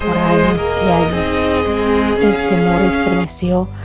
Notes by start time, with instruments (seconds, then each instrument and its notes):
0.00 cello G#3, viola G#4, violin C5 D#5
0.55 cello A#3, violin A#4
1.10 cello C4, viola D#4, violin G#4
1.63 cello G#3, viola C4
2.16 cello C#4, viola C#4, violin F5